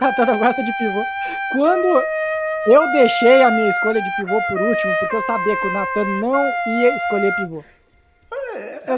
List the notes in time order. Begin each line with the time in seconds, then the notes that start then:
0.00 G5
1.64 D#5
2.79 F5
3.93 G5
4.26 F5
4.55 D#5
5.09 C5
6.32 F5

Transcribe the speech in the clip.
Natan não gosta de pivô. Quando eu deixei a minha escolha de pivô por último, porque eu sabia que o Natan não ia escolher pivô. Eu